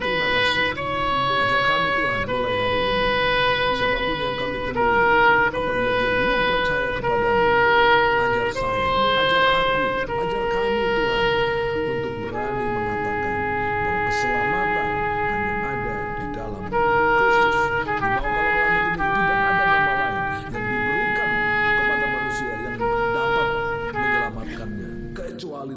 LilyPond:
\new Staff \with { instrumentName = "oboe" } { \time 4/4 \tempo 4 = 79 b'4 cis''2 b'4~ | b'2~ b'16 ais'4 b'8.~ | b'4~ b'16 ais'2 c''8.~ | c''4~ c''16 ais'2~ ais'8.~ |
ais'16 gis'2.~ gis'8.~ | gis'2 ais'4. gis'16 g'16 | gis'4 g'2 gis'4~ | gis'2 ais'4. gis'8 | }